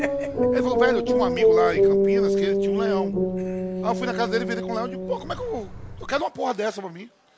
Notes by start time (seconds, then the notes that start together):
0.00 C#4
0.37 B3
0.71 A#3
1.06 B3
1.38 A3
1.75 G3
3.14 F#3